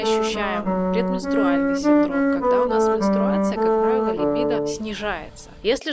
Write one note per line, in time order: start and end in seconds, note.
0.00 0.30 A3
0.33 0.63 G#3
0.64 1.21 F#3
1.21 1.80 C#4
1.82 2.08 D4
2.08 2.38 C#4
2.40 2.67 B3
2.67 2.97 A3
2.99 3.54 G3
3.54 4.14 A3
4.15 4.75 D3